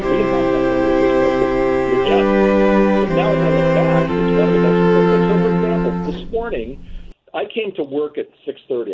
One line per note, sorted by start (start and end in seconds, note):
0.00 2.04 C3
0.00 2.05 E4
0.00 4.07 G4
0.00 2.04 C5
2.04 3.07 G3
2.04 3.06 D4
2.04 3.06 B4
3.06 4.08 E3
3.06 6.11 C4
3.06 4.07 C5
4.07 6.12 F3
4.07 6.11 F4
4.07 6.11 A4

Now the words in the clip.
We didn't talk mm-hmm. about it when we were first married because were young. But now, as I look back, it's one of the most important things. So, for example, this morning, I came to work at 6:30.